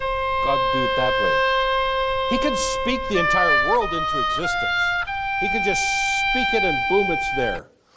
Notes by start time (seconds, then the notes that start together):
0.00 C5
3.14 D5
3.80 D#5
4.42 F5
5.07 G5